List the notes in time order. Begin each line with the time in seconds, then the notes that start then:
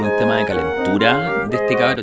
0.00 G#3 D#4 C5 G#5
0.49 A#3 C#4 A#4 F#5
0.76 C4 D#4
0.98 C#4 F4 G#4 F5
1.22 G4 A#4
1.46 G#3 G#4 C5 D#5
1.71 F#4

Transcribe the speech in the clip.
un tema de calentura de este cabro